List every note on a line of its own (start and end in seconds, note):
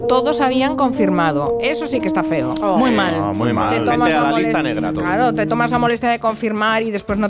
0.00 0.49 A#3
0.49 0.95 C4
0.95 1.43 D4
1.43 1.92 A#3
1.93 3.89 D#4
3.93 5.88 D#3